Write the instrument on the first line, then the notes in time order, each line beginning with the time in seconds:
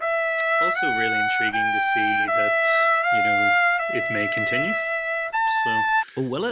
trumpet
0.00 E5
0.75 F#5
1.52 G5
2.27 E5
3.03 F5
3.79 E5
5.32 A5